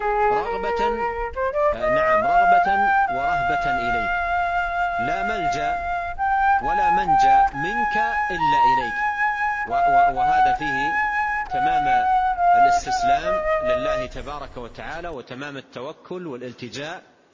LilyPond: \new Staff \with { instrumentName = "flute" } { \time 4/4 \tempo 4 = 136 gis'4 ais'2 c''8 d''8 | dis''4 f''4 g''4 f''4~ | f''1~ | f''2 g''4 gis''4 |
g''4 gis''2 ais''4 | gis''2 f''4 fis''4 | gis''2 fis''2 | f''4 fis''8 f''8 dis''2 | }